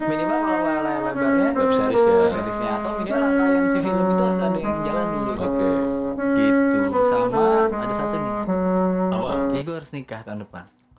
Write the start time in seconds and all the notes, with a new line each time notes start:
0.00 D#4
1.14 C#4
1.54 C4
1.92 A#3
2.30 G#3
3.08 C#4
3.83 F#3
4.63 G#3
5.38 C#3
6.16 C#4
6.91 B3
7.31 A3
7.70 G#3
8.46 F#3
9.27 C#3